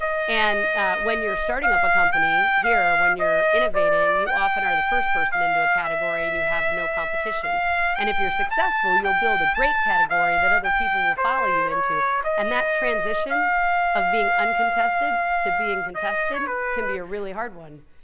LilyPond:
\new Staff \with { instrumentName = "trumpet" } { \time 4/4 \tempo 4 = 113 dis''2. f''4 | g''4 f''4 dis''4 d''4 | g''2 f''4 e''4~ | e''2 f''4 g''4 |
a''4 g''4 a''4 f''4 | g''4 c''4 cis''4 dis''4~ | dis''4 f''2.~ | f''2 dis''8. cis''16 b'4 | }